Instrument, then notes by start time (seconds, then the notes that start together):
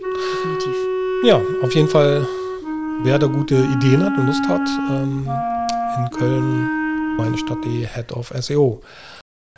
clarinet
0.00 F#4
2.61 D#4
3.47 C#4
5.23 A#3
6.10 D#4